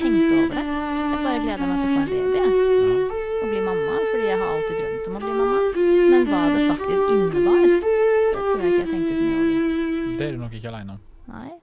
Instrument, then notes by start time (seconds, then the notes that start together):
viola
0.00 E4
0.51 D4
1.56 C#4
2.07 F#4
3.09 A4
5.21 G4
5.74 F4
6.25 D4
6.78 G4
7.32 F4
7.81 A4
8.34 G4
8.60 F4
8.84 E4